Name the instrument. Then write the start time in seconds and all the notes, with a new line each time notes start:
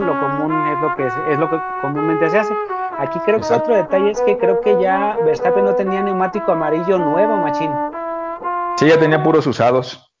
trombone
0.00 C#4
0.48 F4
0.98 F#4
1.95 G#4
2.68 F#4
2.92 E4
3.40 D#4
3.88 C#4
4.15 B3
4.37 A#3
4.61 B3
4.86 C#4
5.13 A#3
5.39 B3
5.85 F#4
6.33 E4
6.95 D4
7.92 E4
8.43 F4
8.88 E4
9.10 F#4